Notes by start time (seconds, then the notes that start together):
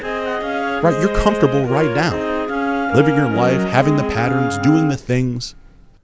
0.00 C4 G#4 D#5 G#5
0.24 F#5
0.41 C#4 F5
0.62 C#5
0.81 G#3 C5 D#5
1.64 A#3 F4 A#4 C#5
2.06 C4 D#4 G#4 D#5
2.47 C#4 F5
2.89 A#3 A#4
3.30 F#3 D#5
3.72 G#3 C4 G#4
4.13 C#3 C#4 F5
4.54 C4